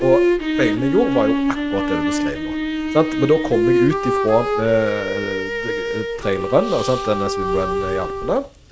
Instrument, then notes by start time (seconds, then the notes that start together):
viola
0.00 F4
0.39 D#4
0.77 C#4
1.54 D4
2.34 D#4
3.51 F4
3.90 G4
4.28 G#4
4.65 A#4
6.22 G4